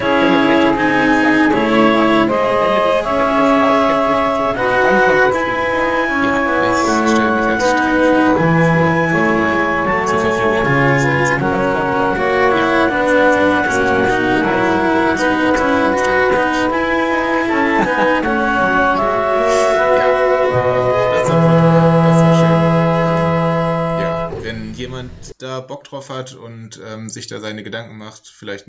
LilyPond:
<<
  \new Staff \with { instrumentName = "clarinet" } { \time 4/4 \tempo 4 = 79 cis''4 gis''4 cis''4 dis''4 | e''2 fis''4 gis''4~ | gis''4 fis''2 gis''4~ | gis''4 a''16 gis''4.~ gis''16 fis''4~ |
fis''1~ | fis''2 gis''4 a''8 gis''8 | fis''4 e''2 dis''4 | e''1 | }
  \new Staff \with { instrumentName = "saxophone" } { \time 4/4 gis'2~ gis'16 cis''8. c''4 | cis''2 b'2 | cis''2 b'2 | cis''2~ cis''8 b'8 ais'4 |
cis''4 b'4 fis'4 ais'4 | b'2. a'8 b'8 | cis''2 b'2~ | b'1 | }
  \new Staff \with { instrumentName = "cello" } { \time 4/4 e'4 dis'4 e'4 gis'4~ | gis'2 fis'4 e'4~ | e'2 dis'4 e'4~ | e'4 a4 f'4 cis'4 |
fis'8 e'8 d'4 cis'8 dis'8 e'4 | dis'8 e'8 fis'8 dis'8 e'4. dis'8 | cis'4 fis'2~ fis'8 gis'16 a'16 | gis'1 | }
  \new Staff \with { instrumentName = "double bass" } { \time 4/4 cis'4 c'4 a4 gis4 | cis'2 dis'4 e'8 dis'8 | cis'8 b8 a4 b4 e4 | a8 gis8 fis4 cis4 fis4 |
ais4 b4 ais4 fis4 | b8 cis'8 dis'8 b8 e'8 dis'8 cis'8 b8 | a8 fis8 gis8 ais8 b4 b,4 | e1 | }
>>